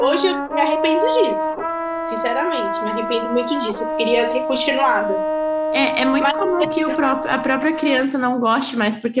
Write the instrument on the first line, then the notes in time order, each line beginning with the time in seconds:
trombone
0.00 C#4
0.50 D#4
1.59 E4
3.74 D#4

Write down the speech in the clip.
Hoje eu me arrependo disso. Sinceramente, me arrependo muito disso. Eu queria ter continuado. É, é muito Mas, comum que o próprio, a própria criança não goste mais porque